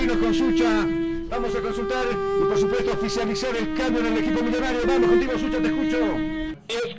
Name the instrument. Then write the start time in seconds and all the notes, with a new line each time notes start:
viola
0.00 E4
1.31 G4
3.53 D#4
4.82 F4
5.26 D#4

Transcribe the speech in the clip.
irnos con Sucha. Vamos a consultar y por supuesto oficializar el cambio en el equipo millonario. Vamos contigo, Sucha, te escucho. Diez